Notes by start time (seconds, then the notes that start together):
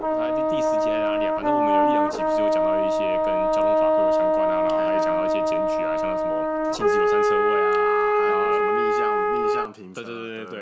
0.00 D#4
1.42 D4
2.14 D#4
6.80 G#4